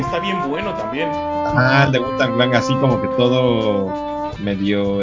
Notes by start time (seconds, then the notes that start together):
0.00 F4
0.49 E4
0.97 D4
1.93 C4
3.85 D4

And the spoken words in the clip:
está bien bueno también. Ajá, el de Wu-Tang Clan, así como que todo medio,